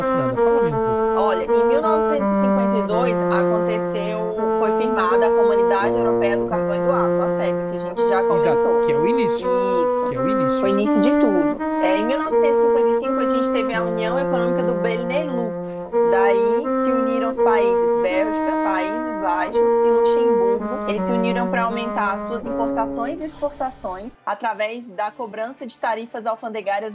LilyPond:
\new Staff \with { instrumentName = "bassoon" } { \time 4/4 \tempo 4 = 83 c'8 ais8 a4 ais8 a8 g4 | f2 a4 ais4 | ais,4 f2 ais4~ | ais4 b4 c'4 d'4 |
dis'4 ais4 c'4 f4~ | f2 ais4 c'4 | ais4 dis'2 ais4~ | ais8 gis8 fis4 gis4 cis4 | }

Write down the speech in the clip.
Oh, Fernanda, fala-me um pouco. Olha, em 1952 aconteceu, foi firmada a Comunidade Europeia do Carvão e do Aço, a SECA, que a gente já comentou. Exato, que é o início. Isso. Que é o início. Foi o início de tudo. É, em 1955 a gente teve a União Econômica do Benelux, Daí se uniram os países Bélgica, Países Baixos e Luxemburgo. Eles se uniram para aumentar suas importações e exportações através da cobrança de tarifas alfandegárias